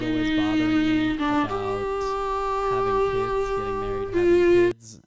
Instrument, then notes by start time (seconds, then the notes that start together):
viola
0.00 D#4
1.19 D4
1.49 G4
4.13 F4